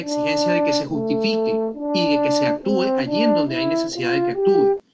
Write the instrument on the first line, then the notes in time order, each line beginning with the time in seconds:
horn
0.00 D4
0.90 A3
1.74 D4
2.63 C4
3.05 D4
3.47 E4
3.95 F4
4.34 G4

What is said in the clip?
exigencia de que se justifique y de que se actúe allí en donde hay necesidad de que actúe.